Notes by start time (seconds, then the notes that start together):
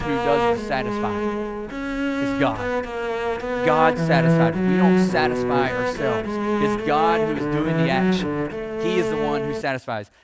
0.00 A#3
0.56 G#3
1.70 C#4
2.56 B3
2.84 A#3
3.40 B3
3.96 E3
4.54 F#3
5.08 B2
5.66 B3
5.96 A3
6.24 G#3
6.79 A3
7.38 D3
7.64 E3
7.90 F#3
8.22 D3
8.50 A3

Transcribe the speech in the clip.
who does the satisfying. It's God. God satisfied. We don't satisfy ourselves. It's God who is doing the action. He is the one who satisfies.